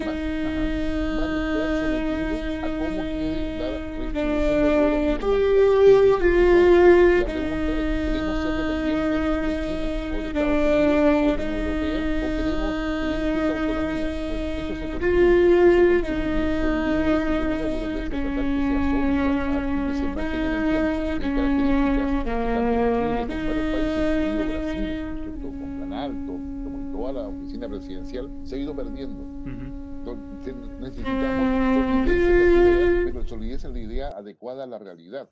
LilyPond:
\new Staff \with { instrumentName = "viola" } { \time 4/4 \tempo 4 = 58 dis'1 | d'4 g'4 f'4 dis'4~ | dis'2 d'4 dis'4~ | dis'2~ dis'8 f'4 dis'8~ |
dis'4. cis'2 dis'8~ | dis'8 cis'4 ais4 dis'4.~ | dis'8 cis'2.~ cis'8~ | cis'2 c'4 f'4 | }